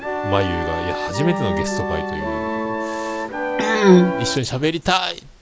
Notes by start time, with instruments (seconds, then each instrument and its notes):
0.00 double bass D4, saxophone F#4, horn D5, trumpet A5
1.10 double bass G3, saxophone G4, trumpet A#5
1.65 saxophone F#4, trumpet A5
2.19 double bass A3, saxophone E4, horn C#5
3.28 double bass B3, saxophone D4, horn B4, trumpet G5
3.85 double bass C#4, saxophone E4